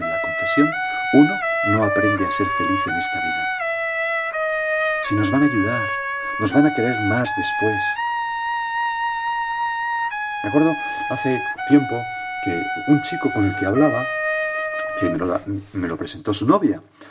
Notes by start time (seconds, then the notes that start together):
0.00 E5
0.72 F#5
1.42 E5
1.81 D5
2.17 C#5
2.87 F#5
3.59 E5
4.32 D#5
5.04 C#5
6.51 F#5
7.24 G#5
7.95 A#5
10.10 G#5
11.57 F#5
13.73 D#5